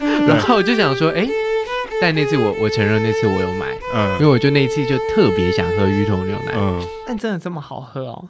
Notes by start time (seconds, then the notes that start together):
0.00 D4
0.41 G4
1.27 A4
1.66 B4
1.89 A4
2.14 G#4
2.52 A4
3.80 B4
4.22 A4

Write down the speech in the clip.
然后我就想说，哎、欸，但那次我我承认那次我有买，嗯，因为我就那一次就特别想喝芋头牛奶，嗯，但真的这么好喝哦？